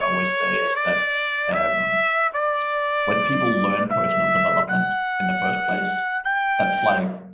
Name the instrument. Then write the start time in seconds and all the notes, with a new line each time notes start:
trumpet
0.00 C#5
0.75 D5
1.53 E5
2.33 D5
3.89 E5
4.68 F#5
6.24 G5